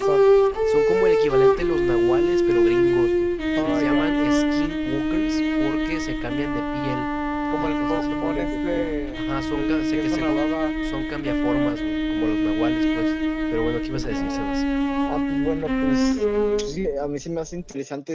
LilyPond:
\new Staff \with { instrumentName = "viola" } { \time 4/4 \tempo 4 = 115 g'4 a'4. g'8 f'4~ | f'2~ f'8 dis'8 d'4~ | d'4 dis'2. | d'1~ |
d'4. dis'2~ dis'8~ | dis'4. d'4 dis'4.~ | dis'2. cis'4~ | cis'2 c'4 gis4 | }